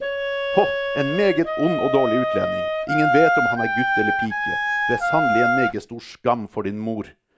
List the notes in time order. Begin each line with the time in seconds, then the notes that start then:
0.00 C#5
1.44 D#5
2.87 F5
3.55 G5
4.29 G#5
5.00 F5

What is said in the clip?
Hå, en meget ond og dårlig utlending. Ingen vet om han er gutt eller pike. Du er sannelig en meget stor skam for din mor,